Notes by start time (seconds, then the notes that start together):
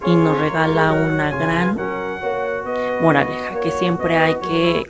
0.00 C#4 F4 G#4 C#5
0.24 C4
0.44 A#3 A#4
0.68 G#3
0.86 F#3 A#4 C#5 F#5
1.10 F#4
1.29 C#3 F4 G#5
1.56 B4
1.75 F#3 C#4 A#4 F#5
2.19 A#3 F#4 C#5
2.64 B3 B4 D#5
3.52 A#3 C#5
3.98 B3 B4 D#5
4.40 F#3 A#4 C#5
4.62 E4 G#4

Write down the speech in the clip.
y nos regala una gran moraleja, que siempre hay que